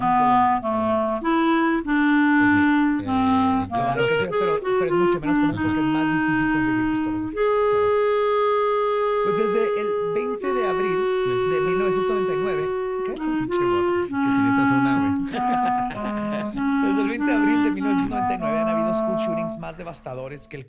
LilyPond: \new Staff \with { instrumentName = "clarinet" } { \time 4/4 \tempo 4 = 98 b4 a4 e'4 d'4~ | d'4 c'4 ais8 ais'8 gis'8 fis'8 | f'8 d'8 dis'2. | gis'1~ |
gis'4 fis'2.~ | fis'4. dis'8 f'4 cis'4~ | cis'4 b4 gis4 cis'4 | d'4 cis'8 b8 a2 | }